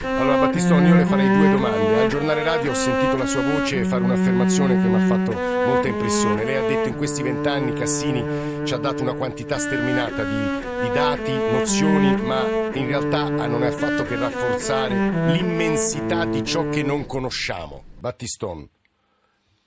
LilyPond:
\new Staff \with { instrumentName = "cello" } { \time 4/4 \tempo 4 = 113 c'4 f4 g4 a4 | ais4 c'4 cis'4 fis4~ | fis2 b4 gis4 | a4 d2.~ |
d2 d'4 cis'4 | b4 a4 g4 a4 | d2 d'8 cis'8 b8 a8 | g8 e8 a4 a,4 d4 | }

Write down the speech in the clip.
Allora Battistoni, io le farei due domande. Al giornale radio ho sentito la sua voce fare un'affermazione che mi ha fatto molta impressione. Lei ha detto in questi vent'anni Cassini ci ha dato una quantità sterminata di, di dati, nozioni, ma in realtà non è affatto che rafforzare l'immensità di ciò che non conosciamo. Battiston.